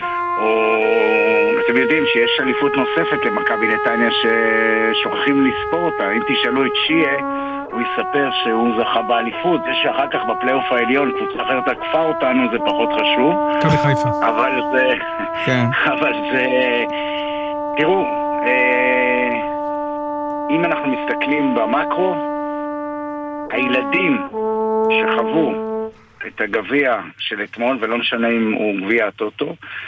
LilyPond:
\new Staff \with { instrumentName = "trombone" } { \time 4/4 \tempo 4 = 74 f'4 ais'2 gis'4~ | gis'1~ | gis'8 cis'4 fis'2 e'8~ | e'8 fis'4 g'8 fis'8 e'4 d'8~ |
d'2~ d'8 e'4 d'8~ | d'1~ | d'1~ | d'4 cis'4 a2 | }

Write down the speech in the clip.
או אתם יודעים שיש אליפות נוספת למכבי נתניה ששוכחים לספור אותה. אם תשאלו את שיה, הוא יספר שהוא זכה באליפות. זה שאחר כך בפלייאוף העליון קבוצה אחרת עקפה אותנו זה פחות חשוב. מכבי חיפה. אבל זה... כן. אבל זה... תראו, אה, אם אנחנו מסתכלים במקרו, הילדים שחוו את הגביע של אתמול, ולא משנה אם הוא גביע הטוטו,